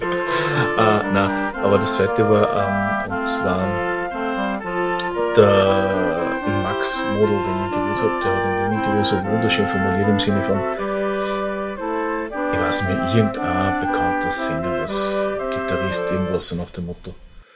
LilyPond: <<
  \new Staff \with { instrumentName = "flute" } { \time 4/4 \tempo 4 = 117 c''4 d''4 ais'4 c''4 | d''4 e''4 f''2~ | f''4 a''4 d''4 g''4~ | g''2 a''2 |
g''2 f''2 | e''4 d''2 c''4 | d''4 e''4 fis''4 g''4 | e''4 d''4 e''4 d''4 | }
  \new Staff \with { instrumentName = "oboe" } { \time 4/4 a'2~ a'8 g'8 f'4~ | f'4 g'4 f'4 a'4 | c''4 a'4 ais'8 a'8 g'4 | c''2. d''4~ |
d''4 c''8 ais'8 a'2 | g'8 a'8 b'2 a'4 | g'2 d''4 g'4~ | g'8 c''8 b'4 c''2 | }
  \new Staff \with { instrumentName = "clarinet" } { \time 4/4 f'2 d'4 c'4 | ais2 c'4 f'4 | c'4 f'2 e'8 d'8 | e'8 f'8 g'8 e'8 f'2~ |
f'4 e'4 c'4. d'8 | e'8 fis'8 g'2 e'4 | d'4 c'4 d'2 | e'8 f'8 g'2 a'4 | }
  \new Staff \with { instrumentName = "bassoon" } { \time 4/4 f8 e8 d8 f8 g4 a4 | ais4 g4 a4 f4 | a8 g8 f4 ais4 b4 | c'8 d'8 e'8 c'8 f'8 e'8 d'8 c'8 |
ais4 c'4 f4 a8 b8 | c'4 g2 a4 | b4 c'2 b4 | c'4 g4 c'4 f4 | }
>>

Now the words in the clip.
äh, na, aber das zweite war, ähm, und zwar der im Max Model, den ich interviewt habe, der hat in dem Interview so wunderschön formuliert im Sinne von, ich weiß mir, irgendein bekannter Sänger, was Gitarrist, irgendwas so nach dem Motto,